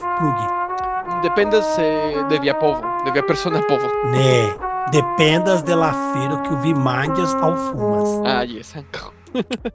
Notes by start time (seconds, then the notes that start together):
0.00 F4
0.69 F#4
1.04 F4
1.42 D#4
2.11 C#4
2.47 D#4
2.81 F4
3.18 G4
3.50 G#4
4.61 F#4
4.94 F4
5.28 D#4
5.63 C#4
7.06 C4
7.76 G#3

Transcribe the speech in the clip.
flugi? Dependas eh, de via povo, de via persona povo. Ne, dependas de la afero que vi manjas aŭ fumas. Ah, yes, ankaŭ.